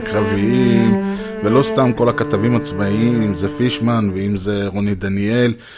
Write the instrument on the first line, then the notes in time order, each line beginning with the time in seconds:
cello
0.00 A3
0.38 G3
1.17 A3
1.95 D3